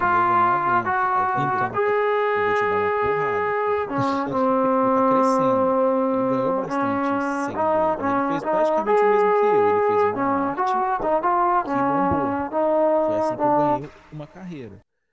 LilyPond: \new Staff \with { instrumentName = "trombone" } { \time 4/4 \tempo 4 = 139 f'2 fis'2 | gis'1~ | gis'4 cis'4 c'2~ | c'2.~ c'8 cis'8~ |
cis'4. dis'4 cis'4 dis'8~ | dis'8 gis'2. cis'8~ | cis'8 fis'4 dis'8 f'4 cis'4~ | cis'4 dis'2 d'4 | }